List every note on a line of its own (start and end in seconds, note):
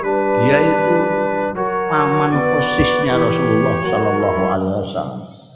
0.00 1.52 G3
0.00 1.55 D4
0.00 1.55 B4
0.00 1.56 B4
1.53 2.29 F#3
1.53 3.07 F#4
1.53 2.32 A#4
1.53 2.31 C#5
2.31 3.08 B3
2.31 3.83 B4
2.31 3.05 D5
3.05 3.81 E3
3.05 3.83 G4
3.05 4.57 C#5
3.81 4.57 F#3
3.81 4.20 F#4
3.81 4.58 A#4
4.20 4.58 E4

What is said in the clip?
dia itu paman persisnya Rasulullah Shallallahu Alaihi Wasallam